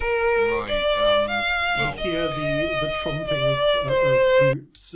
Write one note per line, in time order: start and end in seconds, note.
0.00 0.62 A#4
0.68 1.27 D5
1.27 1.92 F5
1.97 3.27 D#5
3.27 3.88 D5
3.88 4.53 C5